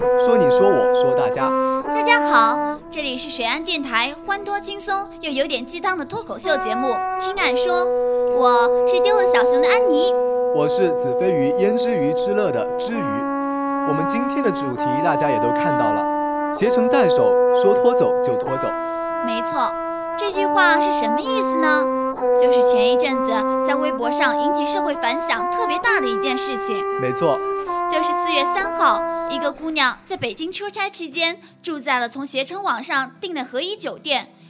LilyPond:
\new Staff \with { instrumentName = "trombone" } { \time 4/4 \tempo 4 = 65 b4. c'8 d'4 e'4~ | e'2. fis'4 | b1~ | b2 cis'2 |
d'2 b2 | e'2 d'4 c'4 | b4 c'4 d'4 e'8 f'8 | g'2 f'4 e'4 | }